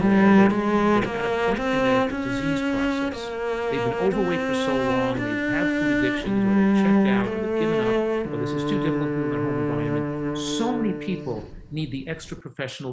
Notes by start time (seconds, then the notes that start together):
0.00 G3
0.50 G#3
1.05 A#3
1.57 C4
2.10 C#4
3.12 A#3
4.11 C4
5.17 D4
6.25 G3
7.25 A3
8.24 D3